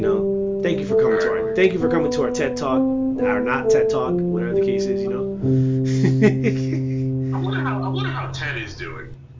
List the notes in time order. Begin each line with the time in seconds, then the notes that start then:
0.00 G3
0.88 A3
1.79 B3
2.70 C4
3.18 B3
3.63 A3
4.06 F3
4.50 G3
5.42 C3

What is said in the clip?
know. Thank you for coming to our. Right. Thank you for coming to our TED Talk, our not TED Talk, whatever the case is. You know. I wonder how I wonder how Ted is doing.